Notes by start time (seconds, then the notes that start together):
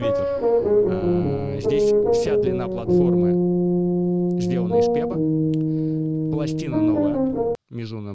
0.00 C#4
0.41 A#3
0.63 G#3
0.84 F#3
1.02 F3
1.22 C#3
1.63 G#3
2.05 A#3
2.24 G#3
2.43 F#3
2.87 F3
4.70 A#3
5.10 D#3
6.72 D#4
6.94 D4
7.13 C4
7.35 A#3